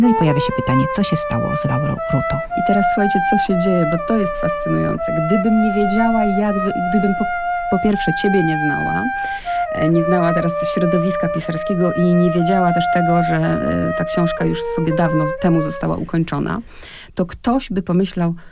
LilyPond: \new Staff \with { instrumentName = "flute" } { \time 4/4 \tempo 4 = 121 a'8 b'8 c''4 d''2 | e''4 f''4 g''4 e''4 | d''2 e''4 f''4~ | f''4 dis''8 f''2~ f''8 |
g''2. f''8 dis''8 | d''8 dis''8 d''2 dis''4~ | dis''4 f''2 dis''4~ | dis''4 ais'4 c''4 cis''4 | }